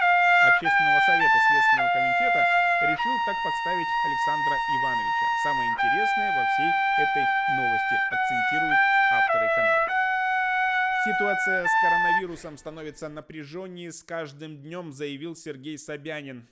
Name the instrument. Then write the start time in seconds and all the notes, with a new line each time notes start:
trumpet
0.00 F5
0.64 G5
1.20 A5
1.78 F5
2.97 A#5
5.78 G5
8.11 F#5
8.70 G5
9.28 E5
9.88 F#5
11.63 A5